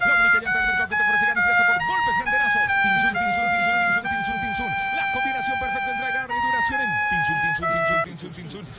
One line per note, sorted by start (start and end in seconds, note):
0.00 0.44 F5
0.44 0.89 F#5
0.90 1.35 G#5
1.35 1.79 F5
1.79 2.24 A#5
2.25 2.67 G#5
2.67 3.12 G5
3.14 4.03 F5
4.04 6.27 G5
6.28 6.71 A#5
6.71 7.60 G#5
7.61 8.04 E5